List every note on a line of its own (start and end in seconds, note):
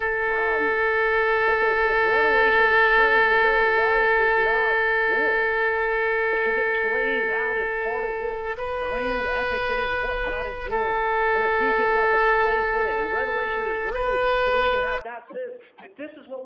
0.00 8.56 A4
8.57 10.70 B4
10.70 13.91 A4
13.94 15.01 B4